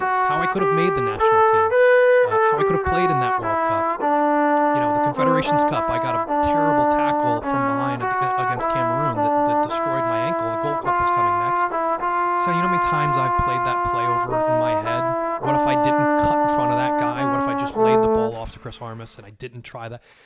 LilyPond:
\new Staff \with { instrumentName = "trombone" } { \time 4/4 \tempo 4 = 105 fis'4 g'4 a'4 b'4 | a'8 g'8 fis'4 e'4 d'4~ | d'4 c'8 d'8 e'4 d'4~ | d'4 cis'4 fis'4 e'4 |
d'4 e'2 f'4~ | f'8 e'8 f'2.~ | f'4 dis'4 e'4 d'4~ | d'2 cis'4 a4 | }